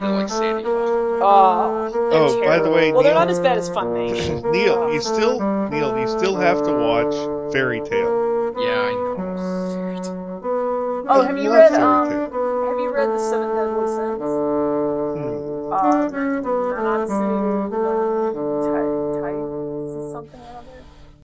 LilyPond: \new Staff \with { instrumentName = "bassoon" } { \time 4/4 \tempo 4 = 95 g8 a8 ais4 a4 ais4 | dis4 f4 ais,4 ais4 | a8 g8 a4 d2~ | d8 ais4 b4 fis4.~ |
fis8 b4 cis'4 d'4 b8~ | b8 a2 d4.~ | d4 d'8 cis'8 b8 a8 g4 | a4 d2. | }